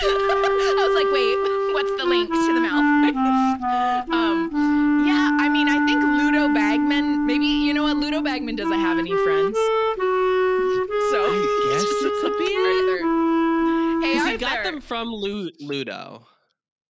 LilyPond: \new Staff \with { instrumentName = "clarinet" } { \time 4/4 \tempo 4 = 134 g'1~ | g'8 f'8 e'4 d'4 c'4 | b4 e'4 d'2~ | d'1~ |
d'2.~ d'16 e'8.~ | e'16 g'4 a'4 fis'4.~ fis'16~ | fis'16 gis'2.~ gis'8. | fis'4 e'2. | }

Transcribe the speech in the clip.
I was like, wait, what's the link to the Malfoys? um, yeah, I mean, I think Ludo Bagman, maybe, you know what? Ludo Bagman doesn't have any friends. so I guess it could be it. Hey, Arthur. he got them from Lu- Ludo.